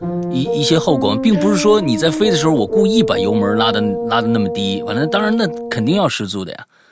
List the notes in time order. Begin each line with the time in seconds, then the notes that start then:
0.01 F3
0.44 A#3
0.86 C4
1.33 D4
1.77 D#4
2.23 A#3
2.70 A3
3.10 A#3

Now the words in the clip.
一一些后果，并不是说你在飞的时候我故意把油门拉的拉的那么低，反正当然那肯定要失速的呀。